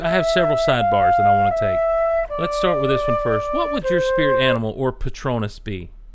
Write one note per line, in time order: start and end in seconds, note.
0.00 0.76 E5
0.77 1.50 F5
1.50 2.26 E5
2.29 3.80 D5
3.83 4.56 C5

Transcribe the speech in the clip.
I have several sidebars that I want to take. Let's start with this one first. What would your spirit animal or Patronus be?